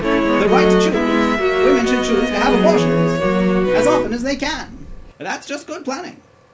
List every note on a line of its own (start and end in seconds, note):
0.00 0.22 A3
0.00 0.25 C#4
0.00 0.46 E4
0.00 0.47 C#5
0.22 0.44 G#3
0.22 0.46 B3
0.46 0.91 F#3
0.46 0.92 A3
0.46 0.91 F#4
0.46 0.93 D#5
0.93 1.38 G#3
0.93 1.38 B3
0.93 1.38 E4
0.93 1.83 E5
1.38 1.84 F#3
1.38 1.84 A#3
1.38 2.30 F#4
1.83 2.06 B3
1.83 3.20 B3
1.83 2.74 D#5
2.06 2.29 A#3
2.30 2.51 G#3
2.30 3.19 G#4
2.51 2.74 F#3
2.74 3.21 E3
2.74 3.63 C#5
3.19 3.66 F#3
3.19 3.65 A#3
3.19 4.09 F#4
3.63 4.12 B2
3.63 4.12 D#4
3.63 4.09 B4